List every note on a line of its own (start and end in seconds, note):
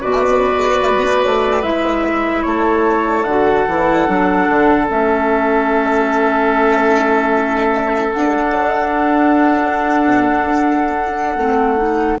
0.00 0.83 B2
0.00 1.62 F#4
0.00 2.43 B4
0.00 1.61 D5
0.84 1.25 B3
1.25 1.63 A3
1.61 2.44 G#3
1.61 3.24 E4
1.61 2.42 E5
2.42 3.24 A3
2.42 12.18 A4
2.42 3.23 C#5
3.23 3.65 D3
3.23 3.69 F#4
3.23 4.85 F#5
3.67 4.08 E3
3.67 4.07 E4
4.07 4.48 F#3
4.07 4.88 D4
4.49 4.90 D3
4.89 8.14 A3
4.89 8.13 C#4
4.89 8.12 E5
8.12 11.38 D4
8.12 11.36 D4
8.12 12.17 F#5
11.36 12.17 A3
11.36 11.77 C4
11.77 12.17 D#4